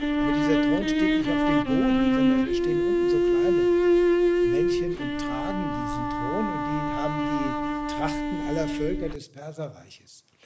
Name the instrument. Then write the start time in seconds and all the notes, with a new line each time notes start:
viola
0.00 D4
0.81 D#4
1.24 D4
1.65 C4
2.46 F4
4.98 D4